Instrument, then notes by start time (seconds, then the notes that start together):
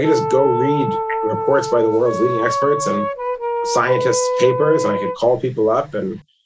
saxophone
0.00 A4
2.02 C#5
3.15 B4
3.37 A#4
3.83 B4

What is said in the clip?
can just go read reports by the world's leading experts and scientists' papers, and I could call people up and